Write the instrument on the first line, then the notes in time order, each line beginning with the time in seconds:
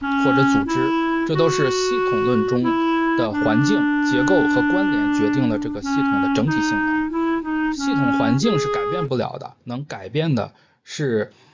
clarinet
0.01 C#4
0.65 E4
1.32 F#4
2.61 E4
3.31 D4
5.81 C#4
6.43 D#4
7.09 E4
7.41 D#4
7.75 C#4
8.41 G#4